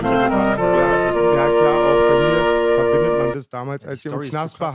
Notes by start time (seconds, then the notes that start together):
0.00 A3 C4 C5 F5
0.29 G3 A#4 D#5
0.56 F3 F4 A4 D5
0.87 D#5
1.13 A#3 A#4 D5